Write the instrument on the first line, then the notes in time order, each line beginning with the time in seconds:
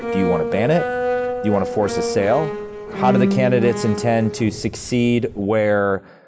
double bass
0.00 A#3
0.72 B3
1.86 A#3
2.20 G#3
2.94 G3
3.65 G#3